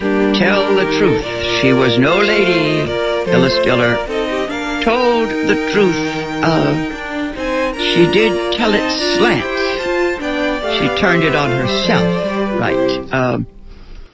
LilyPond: <<
  \new Staff \with { instrumentName = "violin" } { \time 4/4 \tempo 4 = 147 g'4 ais'2 d''4~ | d''4 f''4. dis''8 d''4 | c''4 d''4 dis''4 f''4 | g''1~ |
g''2 gis''4 ais''4~ | ais''4 a''4 ais''4 g''4 | a''4 g''4 f''4 e''4 | f''8 e''8 d''2 c''4 | }
  \new Staff \with { instrumentName = "violin" } { \time 4/4 d'4 g'4. a'8 ais'4~ | ais'4 c''2 ais'4 | a'8 c''4 ais'8 a'8 g'8 ais'4~ | ais'1~ |
ais'2 c''4 ais'4 | d''4 dis''4 d''4 c''4~ | c''4 d''2 c''4~ | c''2~ c''8 b'8 g'4 | }
  \new Staff \with { instrumentName = "viola" } { \time 4/4 ais4 d'4 dis'4 f'4~ | f'1~ | f'2 dis'4 d'4 | dis'1~ |
dis'4 d'4 dis'4 f'4~ | f'4 dis'4 f'4 g'4 | f'4 d'4 g'2 | f'8 g'8 a'4 g'8. f'16 e'4 | }
  \new Staff \with { instrumentName = "cello" } { \time 4/4 g2 dis4 ais,4 | ais4 a2 ais4 | f8 a8 ais4 c'4 ais4 | dis'2 dis2 |
dis'4 d'4 c'4 d'4 | ais4 c'4 d'4 e'4 | f'4 b4 a8 b8 c'8 b8 | a8 g8 f4 g4 c4 | }
>>